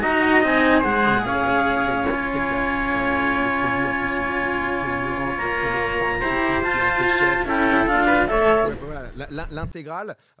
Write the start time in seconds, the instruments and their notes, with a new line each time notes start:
0.00 cello D#4 F#4, trumpet D#5, clarinet A#5
0.41 cello C4 D#4, clarinet G#5
0.79 cello G#3 G#4, trumpet C5, clarinet F#5
1.24 cello C#4, trumpet C#5, clarinet F5
2.07 cello F4, clarinet G#5
5.37 cello A#3, clarinet A#5
6.20 cello E4 G4, trumpet C5
6.62 cello F4, clarinet A5
7.45 cello C#4 E4, trumpet A4, clarinet G5
7.86 cello D4 F4, clarinet F5
8.06 trumpet B4
8.27 cello A3 A4, trumpet C#5, clarinet E5